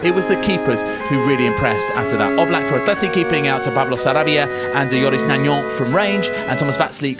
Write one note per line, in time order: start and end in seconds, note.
0.00 0.99 C4
0.00 0.98 D#4
0.00 0.99 G#4
0.00 1.96 G#5
0.99 1.97 G#3
0.99 2.97 G#4
0.99 1.97 C5
1.96 2.96 C#4
1.96 3.94 C#5
1.96 2.94 E5
2.95 3.94 A#3
2.95 5.92 F#4
2.95 3.94 F#5
3.94 4.91 B3
3.94 6.87 B4
3.94 5.90 D#5
4.91 5.90 A3
5.90 6.87 G#3
5.90 6.39 B3
5.90 6.87 E5
6.39 6.87 C#4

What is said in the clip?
it was the keepers who really impressed after that. Oblak for Atleti keeping out to Pablo Sarabia and Yoris Nagnon from range, and Thomas Vaclík